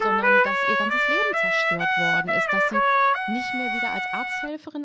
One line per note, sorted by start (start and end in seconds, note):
0.00 0.22 A4
0.22 0.44 B4
0.44 0.90 C#5
0.90 1.33 D5
1.33 1.78 E5
1.79 2.24 F#5
2.27 2.47 E5
2.47 2.70 D5
2.72 3.14 C#5
3.14 4.49 F#5